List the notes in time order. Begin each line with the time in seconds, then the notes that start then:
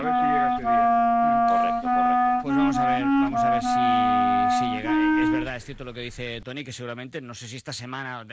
0.00 B3
0.62 A#3
1.82 B3
2.45 C#4
2.72 B3
2.98 C#4
3.30 A#3
3.60 B3
4.83 D#4